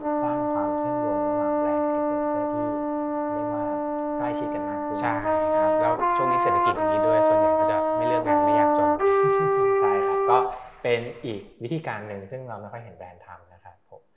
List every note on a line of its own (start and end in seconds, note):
0.00 5.23 D4
5.23 5.98 D#4
5.99 6.74 F4
6.75 8.24 D#4
8.24 8.99 D4
8.99 10.49 G4